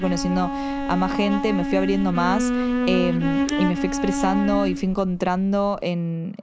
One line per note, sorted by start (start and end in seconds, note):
0.00 2.13 C#4
2.13 3.20 B3
3.20 3.47 C#4
3.49 3.73 D4
3.73 4.80 C#4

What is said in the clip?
conociendo a más gente, me fui abriendo más eh, y me fui expresando y fui encontrando en,